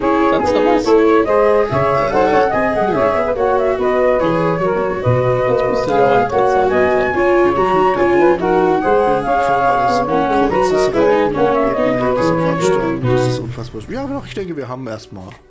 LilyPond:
<<
  \new Staff \with { instrumentName = "flute" } { \time 4/4 \tempo 4 = 143 cis''4 gis'4 cis''4 dis''4 | e''4 fis''4 gis''8 fis''8 e''4 | fis''8 e''8 dis''4 cis''2 | dis''2 f''4 fis''4 |
gis''2 ais''4 gis''4 | fis''2 f''2 | fis''4 ais''8 dis''8 e''16 gis''8. fis''8 e''8 | dis''4 cis''2 b'4 | }
  \new Staff \with { instrumentName = "saxophone" } { \time 4/4 gis'2 a'8 cis''8 c''4 | cis''4 c''8 cis''8 dis''4 cis''8. b'16 | cis''4 b'2 ais'4 | b'2. cis''4 |
dis''4 cis''2~ cis''8 b'8 | ais'4 c''4 cis''2~ | cis''4 b'8 ais'8 b'4 cis''4~ | cis''8 b'4. ais'4 fis'4 | }
  \new Staff \with { instrumentName = "viola" } { \time 4/4 e'4 dis'4 e'4 gis'4~ | gis'4 a'4 gis'2 | fis'2 gis'4 fis'4~ | fis'2 gis'4 fis'4~ |
fis'4 f'4 fis'4 f'4 | fis'4 gis'2. | cis'4 fis'4 e'8 dis'8 cis'4 | dis'8 fis'8 gis'8 cis'8 fis'8 e'8 dis'4 | }
  \new Staff \with { instrumentName = "tuba" } { \time 4/4 cis'4 b4 a4 gis4 | cis4 dis'8 cis'8 c'8 gis8 cis'8 b8 | ais4 b4 e4 fis4 | b,4 ais4 gis4 ais4 |
b4 cis'4 fis4 cis'4 | dis'4 gis4 cis'4. b8 | ais8 gis8 fis4 gis4 ais4 | b4 e4 fis4 b,4 | }
>>